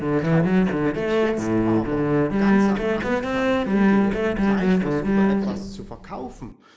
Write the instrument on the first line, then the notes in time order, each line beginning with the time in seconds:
cello
0.00 D3
0.23 E3
0.44 F#3
0.72 D3
0.95 A3
1.38 A2
1.85 D3
2.30 G3
2.78 A3
3.02 B3
3.23 C4
3.66 G3
4.13 A3
4.38 G3
4.58 F#3
4.83 D3
5.03 G3